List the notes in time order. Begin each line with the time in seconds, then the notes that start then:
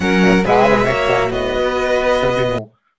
0.00 F#3 C#4 A#4 F#5
0.44 G#3 G#4 B4 E5
0.85 A#3 F#4 C#5
1.29 B3 B4 D#5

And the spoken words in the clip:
pravo nekom e, Srbinu